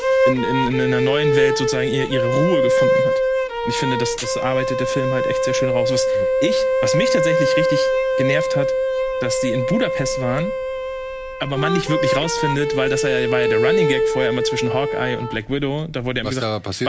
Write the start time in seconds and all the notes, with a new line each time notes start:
0.00 C5
0.36 A#4
0.71 A4
2.09 C5
3.49 A#4
4.22 C5
11.52 G4
11.86 C5
12.22 A#4
12.58 A4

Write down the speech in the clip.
in, in, in einer neuen Welt sozusagen ihr, ihre Ruhe gefunden hat. Und ich finde, das, das arbeitet der Film halt echt sehr schön raus. Was ich, was mich tatsächlich richtig genervt hat, dass sie in Budapest waren, aber man nicht wirklich rausfindet, weil das ja, war ja der Running Gag vorher immer zwischen Hawkeye und Black Widow. Da wurde ja immer Was gesagt, da passiert?